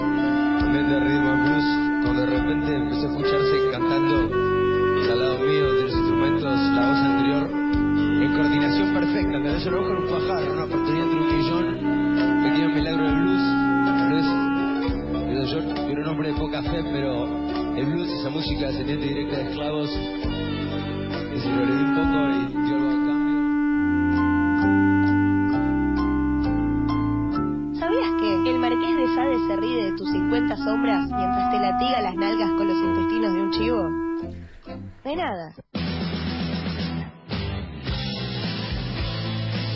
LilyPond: \new Staff \with { instrumentName = "clarinet" } { \time 4/4 \tempo 4 = 56 d'2. g'8 e'8 | fis'4 g'8 e'8 cis'4 d'4~ | d'4 fis'4 e'4 d'4 | cis'2 d'2~ |
d'1 | cis'4 d'2.~ | d'2 e'2 | d'8 cis'8 b4 e'2 | }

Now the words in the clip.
también de rhythm and blues, cuando de repente empezó a escucharse cantando al lado mío de los instrumentos la voz anterior en coordinación perfecta, ¿entendés? Una hoja en un pajar, una oportunidad entre un millón, pequeño milagro de blues. Blues, yo era un hombre de poca fe, pero el blues, esa música descendiente directa de esclavos, que se lo leí un poco y dio algo a cambio. ¿Sabías que el marqués de Sade se ríe de tus 50 sombras mientras te latiga las nalgas con los intestinos de un chivo? De nada.